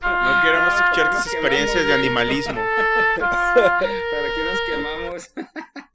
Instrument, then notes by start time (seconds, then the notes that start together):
oboe
0.02 F4
1.25 A#4
2.55 A4
3.19 F4
3.83 A#4